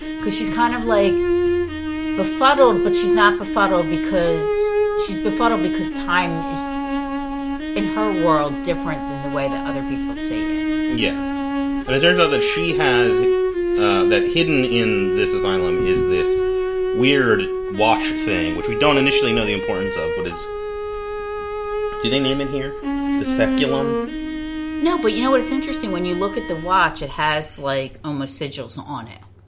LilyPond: \new Staff \with { instrumentName = "viola" } { \time 4/4 \tempo 4 = 71 dis'4 f'4 dis'4 f'4 | dis'4 gis'4 dis'4 cis'4~ | cis'4 dis'4 cis'2 | dis'4 cis'4 gis'4 fis'4 |
f'4 fis'2.~ | fis'4 dis'4 gis'4 ais'4 | gis'2. cis'8 c'8 | ais8 dis'2.~ dis'8 | }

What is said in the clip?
because she's kind of like befuddled, but she's not befuddled because she's befuddled because time is in her world different than the way that other people see it. Yeah, and it turns out that she has uh, that hidden in this asylum is this weird watch thing, which we don't initially know the importance of, but is. Do they name it here? The seculum. No, but you know what? It's interesting when you look at the watch; it has like almost sigils on it.